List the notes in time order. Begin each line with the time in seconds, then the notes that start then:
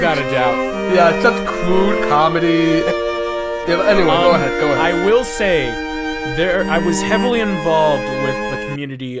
0.00 C4 G4 C5 D#5
0.72 G3 A#4
1.46 A3 F4 C5
2.18 A#3 A#4 D5
3.64 C4 D#4 D#5
4.01 F5
4.38 D4 F4
5.11 D#4 G5
6.58 G3 A#5
7.31 G#3 C5 G#5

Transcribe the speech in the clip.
Without a doubt. yeah, it's such crude comedy. Yeah, but anyway, go Um, ahead, go ahead. I will say there I was heavily involved with the community